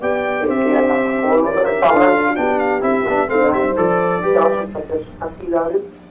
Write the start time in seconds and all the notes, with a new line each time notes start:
0.00 B3 G4 D5 G5
0.46 C4 C5 E5
1.42 C#4 A#4 D5
1.65 E5
1.86 F4 A4 F5
1.93 D4
2.36 B3 D4 G4 G5
2.58 F5
2.80 C4 E4 E5
3.07 B3 D4
3.27 A3 C4 C5 F5
3.53 G3 E5
3.76 F3 A4 D5
4.22 G3 G4 B4